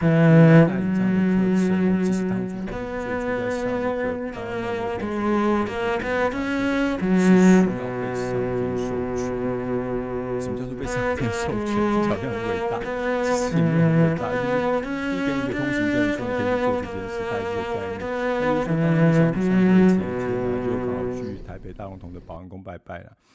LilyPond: \new Staff \with { instrumentName = "cello" } { \time 4/4 \tempo 4 = 90 e4 fis2. | b2~ b8 ais4 gis8~ | gis8 ais8 b8 cis'4 fis4 b,8~ | b,1~ |
b,16 b8 ais8 gis4 ais4 b8.~ | b16 e4 b4 cis'4 d'8.~ | d'16 b4 ais4.~ ais16 b4 | e4 fis4 b,2 | }